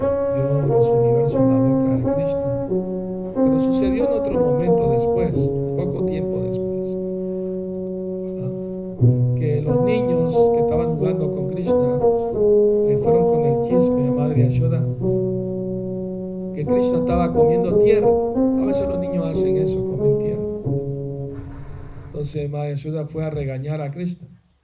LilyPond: \new Staff \with { instrumentName = "tuba" } { \time 4/4 \tempo 4 = 90 cis'4 ais4 c'4 cis'4 | fis4 c'4 cis'8 b8 ais4 | cis4 fis2.~ | fis4. b,4 b4 ais8~ |
ais8 fis4 b8 ais8 gis4 ais8~ | ais8 b4 b,4 fis4.~ | fis4 b4 ais8 gis8 ais8 c'8 | cis'4 fis4 gis4 cis4 | }